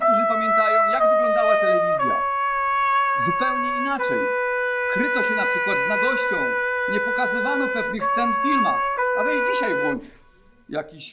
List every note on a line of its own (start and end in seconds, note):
0.00 1.00 E5
1.00 1.99 D#5
1.99 3.98 C#5
3.98 7.98 B4
7.99 8.97 C#5
8.97 9.97 B4